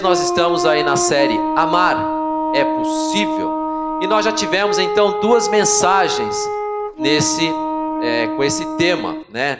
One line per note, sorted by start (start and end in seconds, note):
0.00 1.12 F4
1.12 4.58 D#4
4.59 6.90 G#4
6.93 9.23 D#4